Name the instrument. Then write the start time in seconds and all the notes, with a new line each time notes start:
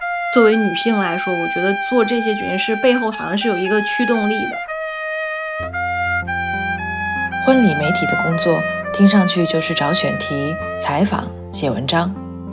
trumpet
0.00 F5
0.51 G5
3.11 G#5
3.40 G5
3.64 G#5
4.14 G5
4.52 F5
4.67 D#5
5.72 F5
6.27 G5
6.78 G#5
7.31 G5
7.82 F5
8.31 D#5
8.84 D5
9.36 D#5